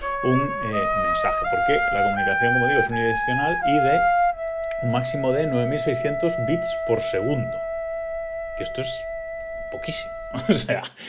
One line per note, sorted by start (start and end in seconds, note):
0.01 0.71 C#5
0.71 1.44 D#5
1.44 2.16 F5
2.16 2.88 G5
2.90 3.61 G#5
3.61 4.31 F5
4.31 10.64 E5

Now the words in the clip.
un eh, mensaje, porque la comunicación, como digo, es unidireccional y de un máximo de 9600 bits por segundo. Que esto es poquísimo. O sea,